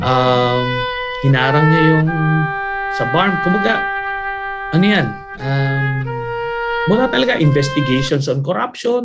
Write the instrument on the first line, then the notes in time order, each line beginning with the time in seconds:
oboe
0.00 B4
1.35 A4
2.06 G4
5.38 G#4
6.05 A#4
7.42 C5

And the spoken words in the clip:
Um, hinarang niya yung sa BARM. Kumaga, ano yan? Um, wala talaga investigations on corruption.